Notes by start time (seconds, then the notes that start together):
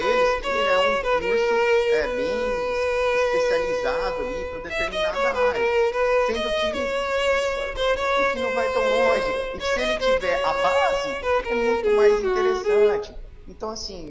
0.00 B4
0.43 C#5
1.03 B4
1.20 A#4
2.01 B4
4.69 E5
4.91 D#5
5.13 C#5
5.34 B4
5.53 A#4
5.92 B4
6.34 D#5
6.73 C#5
7.76 C5
7.96 C#5
8.35 C5
9.60 C#5
9.78 D#5
9.99 C5
10.20 C#5
11.22 B4
11.44 A#4
11.83 G#4
12.23 F#4
12.63 G#4